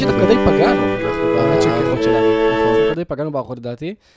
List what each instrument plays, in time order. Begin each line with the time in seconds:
0.00 bassoon G3, viola D4, violin G4, clarinet B4
0.97 bassoon E3, viola E4, violin G#4
1.95 bassoon A3, violin A4, clarinet C#5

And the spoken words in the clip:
שדווקא די פגענו, אנחנו. בהערכות שלנו. נכון. בסך הכל די פגענו בהערכות לדעתי,